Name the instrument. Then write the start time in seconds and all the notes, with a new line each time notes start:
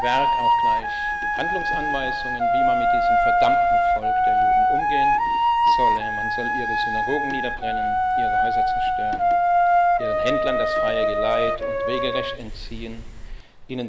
flute
0.00 A#5
0.81 G#5
2.39 F5
4.00 F#5
4.79 G#5
5.18 A#5
5.99 G#5
7.59 F#5
9.18 F5
9.98 D#5
11.59 C#5